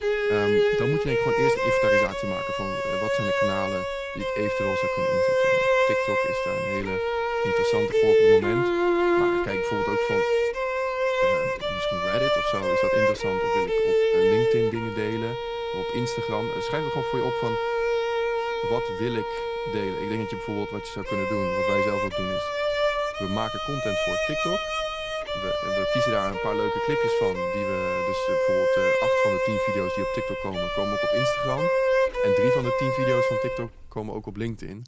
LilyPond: \new Staff \with { instrumentName = "violin" } { \time 4/4 \tempo 4 = 57 gis'4 ais'8 c''8 cis''2 | c''2~ c''8 ais'4 a'8 | f'4 ais'4 c''4 d''4 | c''8 ais'8 a'4 ais'2~ |
ais'1 | c''4 d''4 dis''2 | d''4 ais'4 c''2~ | c''4 d''4 c''8 b'8 c''4 | }